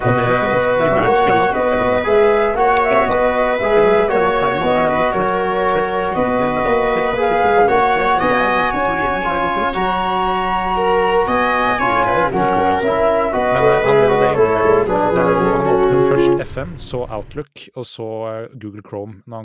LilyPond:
<<
  \new Staff \with { instrumentName = "flute" } { \time 4/4 \tempo 4 = 117 dis''4. e''8 fis''4 dis''4 | e''4 fis''8 e''8 dis''4 e''4 | cis''4 dis''4 cis''2 | dis''2 f''4 fis''4 |
gis''2. ais''4~ | ais''2 gis''2 | fis''4 e''4 dis''4 e''8 dis''8 | cis''4 b'4 a'4 gis'4 | }
  \new Staff \with { instrumentName = "viola" } { \time 4/4 b'2 cis''4 b'4~ | b'4 cis''4 b'2 | cis''4. b'8 ais'2 | b'2. cis''4 |
dis''4 cis''2.~ | cis''4 ais'4 dis''4 cis''8 b'8 | ais'2 b'2 | a'4 gis'4. fis'4 f'8 | }
  \new Staff \with { instrumentName = "trombone" } { \time 4/4 fis'1 | gis'4 fis'2 gis'4 | fis'1~ | fis'2 gis'4 fis'4~ |
fis'2 f'4 fis'4~ | fis'2. f'4 | cis'4 e'4 fis'4 gis'8 fis'8 | e'4 d'8 cis'2~ cis'8 | }
  \new Staff \with { instrumentName = "tuba" } { \time 4/4 b,4 b4 ais4 b4 | gis4 ais4 b4 gis4 | ais4 b4 fis2 | b4 ais4. gis8 ais4 |
b4 cis'2 fis4~ | fis2 b4 cis'4 | fis4 cis'4 b8 a8 gis4 | a8 gis8 fis8 f8 fis4 cis4 | }
>>